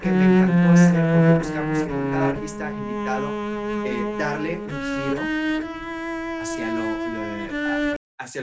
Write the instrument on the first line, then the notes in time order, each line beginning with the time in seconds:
cello
0.03 F#3
0.47 F3
0.93 E3
1.43 D#3
1.88 C#3
2.34 G#3
4.70 C#4
5.16 D#4
5.61 E4
7.49 D4